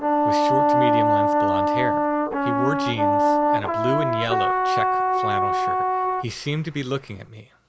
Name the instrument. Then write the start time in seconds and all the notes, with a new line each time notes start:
trombone
0.00 D4
2.33 C#4
2.96 D4
3.66 E4
4.29 F#4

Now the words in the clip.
with short to medium length blonde hair. He wore jeans and a blue and yellow check flannel shirt. He seemed to be looking at me